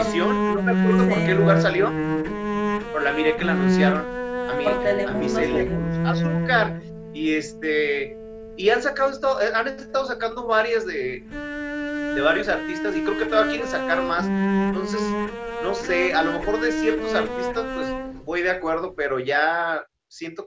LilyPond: \new Staff \with { instrumentName = "cello" } { \time 4/4 \tempo 4 = 106 gis4 fis4 e4 dis4 | gis4 ais4 fis4 b4~ | b4 b,4 e2 | a1~ |
a1 | d'2 dis'4. d'8 | c'4 g4 gis4 ais4 | c'8 d'8 dis'4 a8 b8 c'4 | }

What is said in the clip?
Univisión, no me acuerdo por qué lugar salió, pero la miré que la anunciaron a mí, a mí Celia Cruz. Azúcar, y este, y han sacado, estado, eh, han estado sacando varias de, de varios artistas, y creo que todavía quieren sacar más, entonces, no sé, a lo mejor de ciertos artistas, pues voy de acuerdo, pero ya siento